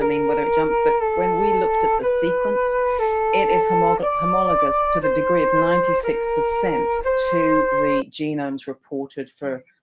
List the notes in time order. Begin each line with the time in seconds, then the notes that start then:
0.00 A#4
1.00 A4
2.02 B4
2.99 A4
4.01 D5
5.02 C5
6.02 A#4
7.04 C5